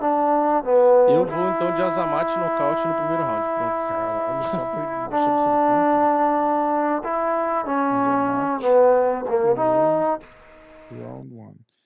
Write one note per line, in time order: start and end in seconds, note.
0.00 0.64 D4
0.64 1.27 B3
1.28 5.11 E4
5.11 7.02 D4
7.03 7.65 E4
7.65 8.61 C#4
8.61 9.25 B3
9.28 9.56 A#3
9.56 10.20 D#4